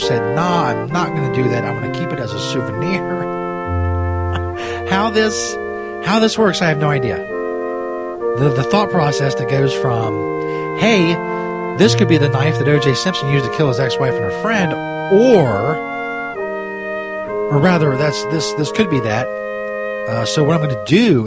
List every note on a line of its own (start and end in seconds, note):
0.00 0.45 G3
0.00 0.44 A#3
0.00 0.88 D4
0.00 0.88 G4
0.45 0.91 F3
0.45 0.88 A3
0.88 1.36 E3
0.88 1.79 G3
0.88 1.79 G4
0.88 2.26 C5
1.36 1.80 D3
1.79 2.70 C3
1.79 4.56 C4
1.79 2.24 F4
2.27 2.74 E4
2.27 2.72 A#4
2.72 3.64 F3
2.72 6.35 F4
2.72 4.53 A4
3.64 4.55 F2
4.53 7.29 A#3
4.53 5.46 A#3
4.53 6.35 D5
5.46 6.36 G#3
6.35 7.27 G3
6.35 7.26 G4
6.35 8.19 D#5
7.27 8.17 A3
7.27 8.18 C4
7.27 9.11 F4
8.18 10.89 A#3
8.18 9.08 A#3
8.18 10.01 D5
9.08 9.98 G3
9.08 10.91 G4
10.00 10.90 D#3
10.00 11.80 C5
10.89 11.81 F3
10.89 11.80 A3
10.89 12.73 F4
11.80 12.72 A#2
11.80 12.72 A#3
11.80 13.62 D5
12.72 13.17 A#3
12.72 13.63 F4
12.72 17.26 A#4
13.20 13.63 G#3
13.63 14.07 F#3
13.63 14.54 A#3
13.63 14.54 D#5
14.07 14.53 F3
14.54 15.44 D#3
14.54 15.45 D#4
14.54 15.45 G5
15.44 16.33 A#3
15.44 16.36 C#4
15.44 16.35 F5
16.33 17.24 G3
16.33 19.11 D#4
16.33 17.26 D#5
17.26 20.89 G#3
17.26 18.62 G#4
17.26 18.64 C5
18.62 19.08 A#4
18.62 19.09 C#5
19.09 20.89 G#4
19.09 20.89 C5
19.09 20.89 D#5